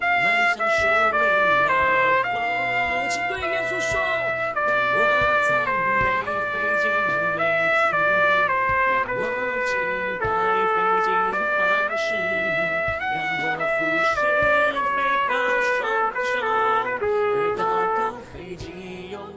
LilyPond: \new Staff \with { instrumentName = "trumpet" } { \time 4/4 \tempo 4 = 106 f''4 e''4 d''4 c''4 | f''2 e''2 | d''2 c''4 d''4~ | d''4 e''4 d''4 c''4 |
b'2 a'2 | d''4 e''2 fis''4 | e''4 d''4 cis''4 b'4 | a'8 b'8 a'8. b'16 gis'4 a'4 | }